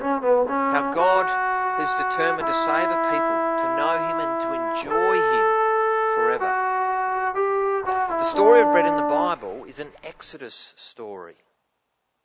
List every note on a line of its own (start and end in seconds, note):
0.00 0.21 C#4
0.21 0.46 B3
0.48 0.97 C#4
0.97 2.40 F#4
2.40 4.86 E4
4.89 6.37 A4
6.39 7.34 F#4
7.34 7.84 G4
7.85 8.09 F#4
8.09 8.34 E4
8.34 9.32 D4